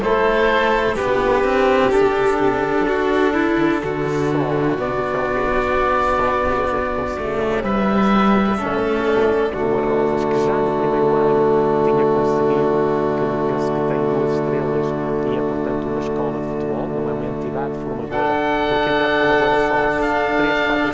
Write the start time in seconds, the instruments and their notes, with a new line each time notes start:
0.00 cello A3, trombone E4, violin A4, oboe C5
0.95 cello B3, trombone D4, violin G4, oboe B4
1.44 cello C4
1.91 cello D4, oboe A4
2.87 violin F#4
3.33 violin E4
3.83 cello D3, violin F#4
4.78 cello B3, oboe D5
7.17 cello A3
7.63 cello G3, violin B4, oboe E5
8.57 cello A3, trombone C#4, violin A4
9.06 oboe D5
9.53 cello D3, trombone A3, violin F#4
18.10 trombone D4, violin A4, oboe F#5
19.99 cello D4, oboe F5